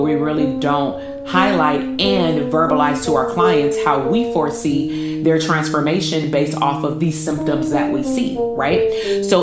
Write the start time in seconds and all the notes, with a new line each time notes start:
0.00 A#3
0.36 C4
0.67 C#4
1.33 C4
2.02 B3
2.67 C4
3.05 A#3
3.36 A3
4.02 A#3
4.67 D#3
7.36 D#4
7.70 D4
8.03 C4
8.35 A#3
8.70 A3
9.04 G3